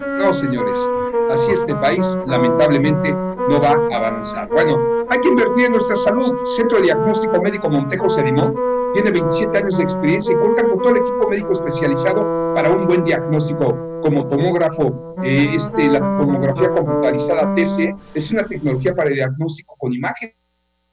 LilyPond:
\new Staff \with { instrumentName = "bassoon" } { \time 4/4 \tempo 4 = 107 cis'4 b4 ais4 gis8 fis8 | e4 fis4 b8 ais8 gis4 | ais4 b2.~ | b16 a4 gis4 a4 b8.~ |
b16 e4 fis4 ais4 b8.~ | b16 e2.~ e8.~ | e2. fis8 gis8 | a8 g8 fis8 e8 d4 g4 | }